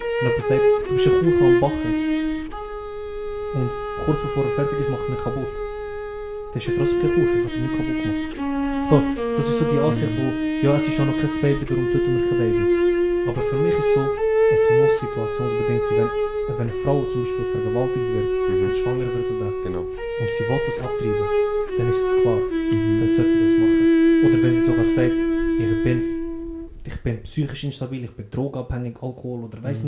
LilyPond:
\new Staff \with { instrumentName = "viola" } { \time 4/4 \tempo 4 = 72 ais'8 gis'8 fis'8 f'8 dis'4 gis'4~ | gis'1 | f'4 dis'4 cis'4 ais4 | dis'2 f'2 |
gis'4 a'4 gis'2 | fis'1 | ais'4 gis'4 fis'4 e'4~ | e'1 | }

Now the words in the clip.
Wenn jemand sagt, du bist eine Kuchen am Backen und kurz bevor er fertig ist, macht er ihn kaputt. Das ist ja trotzdem kein Kuchen, ich habe ihn nicht kaputt gemacht. Verstehst du? Das ist so die Ansicht, Mhm. wo, ja, es ist ja noch kein Baby, darum tut er mir kein Baby. Aber für mich ist so, es muss situationsbedingt sein. Wenn, wenn eine Frau zum Beispiel vergewaltigt wird Mhm. und schwanger wird oder Genau. und sie will das abtreiben, dann ist das klar. Mhm. Dann sollte sie das machen. Oder wenn sie sogar sagt, ich bin, ich bin psychisch instabil, ich bin drogenabhängig, Alkohol oder weiß Mhm.